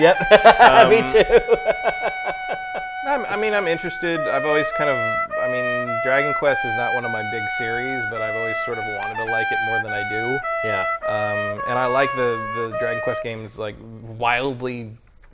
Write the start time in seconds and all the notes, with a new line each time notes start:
0.00 A5
0.14 G5
0.71 F#5
4.14 D#5
4.70 E5
5.29 D#5
5.86 E5
6.45 G5
7.02 F#5
8.14 E5
8.72 F#5
8.99 G5
9.14 A5
9.26 G5
9.86 F#5
10.42 E5
11.01 D#5
11.56 C#5
12.70 D#5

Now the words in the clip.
Yep, me too. I'm, I mean, I'm interested. I've always kind of, I mean, Dragon Quest is not one of my big series, but I've always sort of wanted to like it more than I do. Yeah, Um, and I like the the Dragon Quest games like wildly,